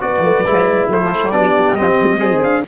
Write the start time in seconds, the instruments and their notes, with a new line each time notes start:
0.00 tuba B3, trombone F#4, horn B4, trumpet D5
0.22 tuba A3
0.44 tuba G#3, trombone E4
0.89 tuba A3, horn A4, trumpet C5
1.31 tuba B3, trombone D4, horn G4, trumpet D5
1.74 trombone C4, tuba C4, trumpet D#5
2.18 trombone G#4, horn C5
2.43 tuba D4, trumpet F5